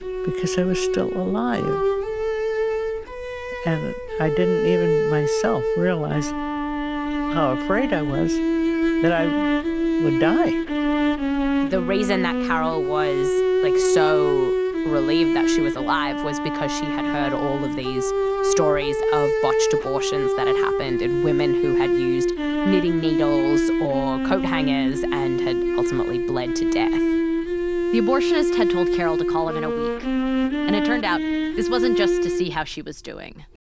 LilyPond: \new Staff \with { instrumentName = "viola" } { \time 4/4 \tempo 4 = 59 fis'4. g'8 a'4 b'4 | a'2 d'2 | e'4 d'8 e'4 d'8 cis'8 b8~ | b8 fis'2 e'4 d'8~ |
d'4. g'4 a'4 g'8~ | g'8 f'4. d'8 e'4 c'8~ | c'8 f'4. e'4 f'4~ | f'4 ais8 c'8 d'8 dis'8 f'4 | }